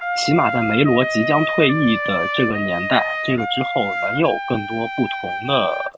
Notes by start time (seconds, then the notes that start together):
0.00 F5
0.85 D#5
1.67 D5
2.52 D#5
3.37 F5
4.23 G5